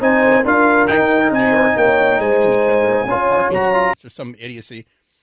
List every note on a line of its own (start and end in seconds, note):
0.00 0.44 C4
0.00 0.44 D#4
0.00 0.44 C5
0.00 0.45 G#5
0.44 0.88 D4
0.44 0.88 F4
0.44 1.31 A#4
0.44 0.87 F5
0.87 3.07 D#4
0.87 1.31 D#4
0.87 1.31 G5
1.31 1.75 C4
1.31 1.76 C5
1.31 1.77 G#5
1.76 2.18 A#3
1.76 2.20 C#5
1.76 2.20 G5
2.18 3.05 G#3
2.18 3.07 C5
2.18 3.51 G#5
3.05 3.48 C#4
3.05 3.53 F4
3.05 3.94 C#5
3.50 3.94 F#3
3.50 3.74 F#4
3.50 3.94 A#5
3.74 3.94 F4